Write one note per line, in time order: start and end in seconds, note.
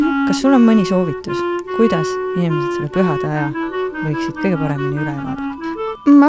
0.00 0.41 C#4
0.41 1.23 F#4
1.25 1.64 F4
1.64 2.46 F#4
2.46 2.87 F4
2.89 3.30 F#4
3.31 3.51 D#4
3.51 3.69 E4
3.69 3.90 F#4
3.90 4.10 D#4
4.10 4.31 E4
4.33 4.51 D#4
4.51 4.71 C#4
4.74 4.93 F#4
4.93 5.13 D#4
5.14 5.24 C#4
5.24 5.33 C4
5.33 5.54 C#4
5.57 5.75 E4
5.75 5.95 A4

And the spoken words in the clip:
-hmm. kas sul on mõni soovitus, kuidas inimesed selle pühade aja võiksid kõige paremini üle elada? Ma